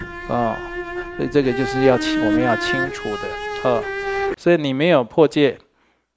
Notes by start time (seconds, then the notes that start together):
0.00 F4
1.45 G4
1.93 D#4
2.40 F4
2.87 G#4
3.82 G4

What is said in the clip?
啊。所以这个就是要清，我们要清楚的，哈。所以你没有破戒，